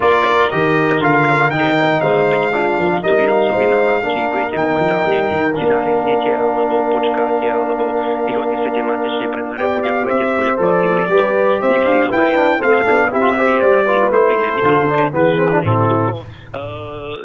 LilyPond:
<<
  \new Staff \with { instrumentName = "trumpet" } { \time 4/4 \tempo 4 = 119 d''4 dis''4 f''4 g''4 | f''2 dis''8 f''4.~ | f''4 g''2 f''4~ | f''1~ |
f''2. g''8 f''8 | e''4 d''2 e''8 f''8 | g''4 f''4 e''4 d''4 | c''2 b'4 a'4 | }
  \new Staff \with { instrumentName = "horn" } { \time 4/4 ais'1 | c''4 f'4 ais'4 c''4 | ais'1~ | ais'1~ |
ais'2. d''4 | c''2 b'4 c''4 | b'4 a'4 g'8 c''4 b'8~ | b'8 a'4. gis'4 e'4 | }
  \new Staff \with { instrumentName = "trombone" } { \time 4/4 f'4 g'4 f'4 dis'4~ | dis'4 d'4 dis'2 | d'4 dis'2 d'4~ | d'1~ |
d'2. g'4~ | g'4 a'4 g'2 | e'8 d'8 c'8 d'8 e'16 f'16 g'4 f'8 | e'4 f'8 d'8 b8 c'16 d'16 c'4 | }
  \new Staff \with { instrumentName = "tuba" } { \time 4/4 ais4 dis4 d4 dis4 | gis4. f8 g4 gis4 | ais4 dis8 f8 g8 dis8 ais4~ | ais1~ |
ais2. b4 | c'4 f4 g4 c'8 d'8 | e'4 a8 b8 c'4 g4 | a4 d4 e4 a,4 | }
>>